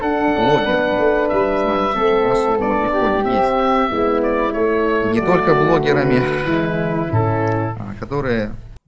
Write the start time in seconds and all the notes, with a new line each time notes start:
0.00 D4 A4 F#5
0.34 C#4
0.65 B3 B4
0.98 A3
1.28 G3 E5
1.92 A3 C4 A4
2.58 B3 D4 D5
2.91 G4
3.23 C4 E5
3.87 G#3 B3 E4
4.22 D5
4.53 A3 C#5
5.15 F#3 F#4 D5
5.82 D3 B4
6.43 E3 G#3 E4
7.08 A2 C#4 A4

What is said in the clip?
блогерами. Знаете уже, да, слово в обиходе есть. И не только блогерами, а, которые